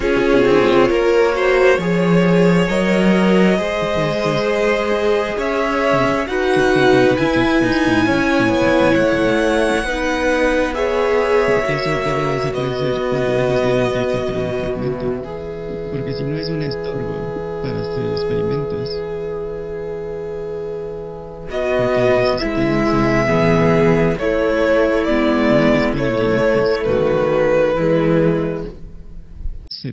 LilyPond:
<<
  \new Staff \with { instrumentName = "violin" } { \time 4/4 \tempo 4 = 67 cis''2. dis''4~ | dis''2 e''4 fis''4 | gis''2 fis''2 | e''2 dis''2~ |
dis''8 e''2.~ e''8~ | e''1 | dis''4 e''2 cis''4 | d''4 cis''4 b'2 | }
  \new Staff \with { instrumentName = "violin" } { \time 4/4 gis'4 ais'8 c''8 cis''2 | c''2 cis''4 b'4~ | b'4 cis''2 b'4 | cis''2 b'2~ |
b'1~ | b'1~ | b'2 gis'4 e'4~ | e'2 fis'4 e'4 | }
  \new Staff \with { instrumentName = "viola" } { \time 4/4 f'4. fis'8 gis'4 ais'4 | gis'2. fis'4 | e'2. dis'4 | gis'4 fis'2.~ |
fis'4 gis'2.~ | gis'1 | fis'4 e'4 b4 a4 | b4 a2 gis4 | }
  \new Staff \with { instrumentName = "cello" } { \time 4/4 cis'8 c'8 ais4 f4 fis4 | gis2 cis'4 dis'4 | e'8 dis'8 cis'8 b8 a4 b4~ | b4 ais4 b2 |
b,4 e2.~ | e1 | b4 gis4 e4 a4 | gis4 a4 dis4 e4 | }
>>